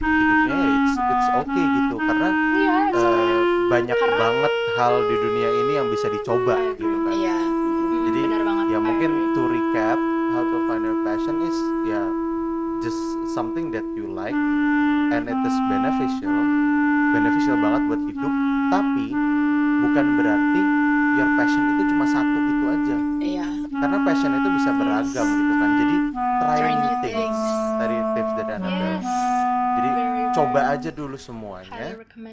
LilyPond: \new Staff \with { instrumentName = "clarinet" } { \time 4/4 \tempo 4 = 62 dis'8 cis'8 b8 cis'8 dis'4 f'4 | ais'4 gis'4. fis'8 e'4~ | e'1~ | e'2~ e'8. d'4 c'16~ |
c'8. d'2 cis'4 d'16~ | d'1~ | d'8 cis'4. d'4 b4 | a4. fis8 b2 | }